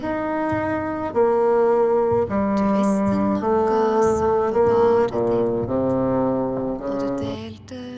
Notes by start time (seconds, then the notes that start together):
0.01 D#4
1.13 A#3
2.28 G3
3.40 A3
4.52 A#3
5.10 A#2
5.66 C3
6.79 C#3